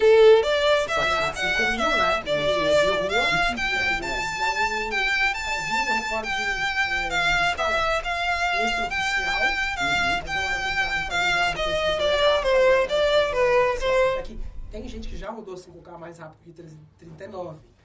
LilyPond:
\new Staff \with { instrumentName = "violin" } { \time 4/4 \tempo 4 = 135 a'4 d''4 e''4 fis''4 | e''4 d''2 f''4 | g''4 a''2 g''4 | a''2 g''2 |
f''4 e''4 f''2 | g''2 f''4 g''4~ | g''4 f''4 dis''4 d''4 | c''4 d''4 b'4 c''4 | }